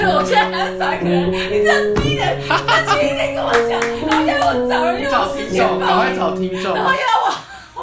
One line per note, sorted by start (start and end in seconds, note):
0.00 1.00 F#3
1.00 1.24 F3
1.24 1.49 F#3
1.49 1.99 G#3
2.03 3.01 C#3
3.01 3.50 C#4
3.50 4.00 A#3
4.01 4.26 D#4
4.26 4.51 C#4
4.51 4.99 B3
4.99 5.49 C#4
5.50 6.97 F#3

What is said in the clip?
我现在还要找一个人，你这样逼人， 你这轻一点跟我讲，然后要我找人，找听众，赶快找听众，然后要我。